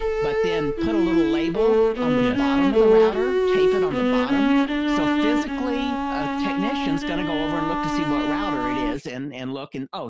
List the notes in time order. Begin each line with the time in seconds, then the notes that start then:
0.00 A4
0.77 E4
1.54 A3
1.96 B3
2.34 C#4
2.72 A3
3.12 F#4
3.91 B3
4.27 C#4
4.68 D4
5.47 C#4
7.01 D4